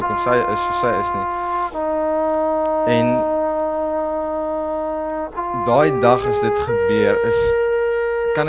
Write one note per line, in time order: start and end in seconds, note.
0.00 1.72 F4
1.72 5.30 D#4
5.35 5.78 F4
5.78 6.22 G4
6.22 6.67 G#4
6.67 8.46 A#4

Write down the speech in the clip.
hoekom sy is so sy is nie. En daai dag as dit gebeur is kan